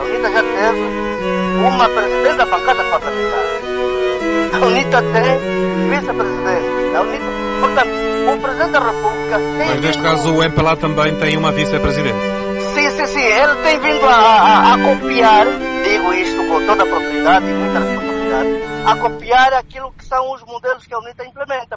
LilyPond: <<
  \new Staff \with { instrumentName = "violin" } { \time 4/4 \tempo 4 = 100 b'2 cis''4 dis''8 e''8 | fis''4 e''4 dis''4 e''8 dis''8 | cis''2 b'2 | e''2 fis''2~ |
fis''2 d''2~ | d''2 e''4 f''4 | g''4 e''8 f''8 g''4 a''8 g''8 | fis''4 e''2 fis''4 | }
  \new Staff \with { instrumentName = "violin" } { \time 4/4 fis'4 gis'8 b'4 ais'8 b'4 | cis''4 b'2.~ | b'4 ais'4 fis'2 | b'4 a'2.~ |
a'2 b'2~ | b'2 c''2 | b'4 g'4 c''8 ais'8 a'4~ | a'4 b'4 a'2 | }
  \new Staff \with { instrumentName = "viola" } { \time 4/4 dis'2 fis'2~ | fis'4 gis'4 fis'4 e'8 fis'8 | gis'4 fis'8 e'8 d'2~ | d'4 cis'4 d'2~ |
d'2. g'4~ | g'2. a'4 | d'4 c'8 d'8 e'2~ | e'8 d'4 cis'16 b16 cis'4 a4 | }
  \new Staff \with { instrumentName = "cello" } { \time 4/4 b8 ais8 gis4 fis4 b4 | ais4 gis8 ais8 b8 ais8 gis8 fis8 | e4 fis4 b,4 b8 a8 | gis4 a4 d2~ |
d2 g2~ | g2 c'8 b8 a4 | g4 c'2 cis'4 | d'4 g4 a4 d4 | }
>>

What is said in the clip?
A UNITA já teve uma presidente da bancada parlamentar. A UNITA tem vice-presidente. A UNITA, portanto, o Presidente da República tem Mas neste vindo... caso o MPLA também tem uma vice-presidente. Sim, sim, sim. Ele tem vindo a, a, a, copiar, digo isto com toda a propriedade e muita responsabilidade, a copiar aquilo que são os modelos que a UNITA implementa.